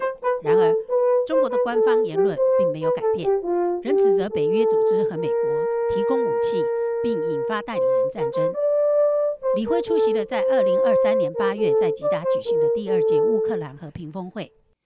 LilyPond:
\new Staff \with { instrumentName = "horn" } { \time 4/4 \tempo 4 = 140 c''8 b'8 a'4 b'4 c''8 b'8 | a'4 g'8 c''4 b'8 a'8 g'8 | f'4 g'4 a'2 | ais'1~ |
ais'2 c''4 ais'8 c''8 | d''2 c''8 ais'8 a'4 | c''2~ c''8 ais'8 a'4 | d''8 c''8 ais'4 a'2 | }